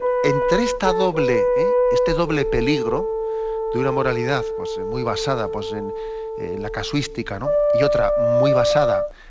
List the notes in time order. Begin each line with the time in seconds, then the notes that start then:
0.00 B4
0.82 A4
1.13 B4
2.23 A4
7.43 D5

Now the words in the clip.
entre esta doble, eh, este doble peligro de una moralidad pues, muy basada pues, en, en la casuística, ¿no? y otra muy basada